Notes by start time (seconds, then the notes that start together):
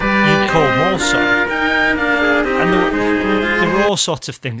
0.00 G3 G4 B4 D5
0.46 C4 C5 D#5
0.96 D4 F4 A#4 F5
1.47 D#4 G5
1.95 A#3 D4 F5
2.21 G#4
2.43 C4 D#4 G4 D#5
2.70 A#3
2.91 G#3 G#4 C5
3.22 G3
3.41 G#3 F4
3.64 G#4 C5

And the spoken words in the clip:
"You'd Yeah. called maul, sir." And there were there were all sorts of things.